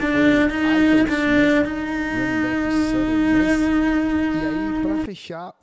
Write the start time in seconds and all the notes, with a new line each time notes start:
0.00 D4
0.49 D#4
1.09 D4
1.65 D#4